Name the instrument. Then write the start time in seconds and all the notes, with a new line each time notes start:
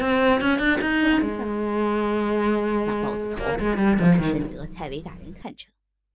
cello
0.00 C4
0.41 C#4
0.58 D4
0.81 D#4
1.21 G#3
3.38 A#3
3.59 G#3
3.77 G3
3.99 F3
4.18 D#3